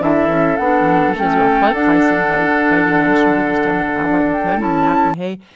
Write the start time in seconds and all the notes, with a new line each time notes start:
0.00 D4 E4 A4 E5
0.29 C#4
0.56 B3 D4 F#5
1.13 A3 C#4 G5
1.72 D4 F#5
2.89 D3
4.03 D4
4.31 G5
4.57 C#4 E4 A5